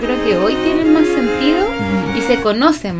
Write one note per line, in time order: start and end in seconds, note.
0.00 0.82 C4
0.00 0.81 D#4
0.00 0.42 G#4
0.00 0.81 D#5
0.44 0.83 F#4
0.81 1.23 C#4
0.81 1.24 F4
0.81 1.62 G#4
0.81 2.05 F5
1.24 1.64 C4
1.24 1.64 D#4
1.64 2.45 A#3
1.64 2.45 C#4
1.64 2.45 A#4
2.05 2.45 F#5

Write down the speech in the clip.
creo que hoy tienen más sentido Y se conocen